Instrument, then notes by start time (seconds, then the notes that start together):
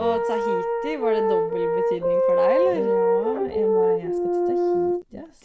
horn
0.00 A#4
0.99 A4
1.49 A#4
2.01 C5
2.75 A#4
3.22 A4
3.36 G4
3.51 A4
4.02 F4